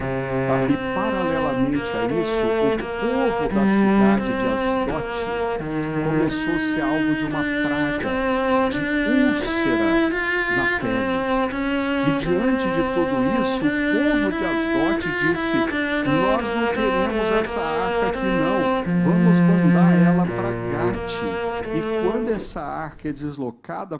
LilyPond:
\new Staff \with { instrumentName = "cello" } { \time 4/4 \tempo 4 = 86 c4 c'4. ais8 a4 | ais4 g4 c'4 ais4 | dis4 dis'4. d'4 c'8~ | c'8 d'4 e'4 f'4 c'8~ |
c'8 cis'4 c'2 d'8~ | d'8 e'4 f'8 e'8 d'8 c'8 ais8 | c'8 a8 ais4 c'4 f4~ | f4 ais,4 ais4 a4 | }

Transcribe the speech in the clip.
Ah, e, paralelamente a isso, o povo da cidade de Asdote começou a ser alvo de uma praga de úlceras na pele. E diante de tudo isso, o povo de Asdote disse: nós não queremos essa arca aqui, não. Vamos mandar ela para Gate. E quando essa arca é deslocada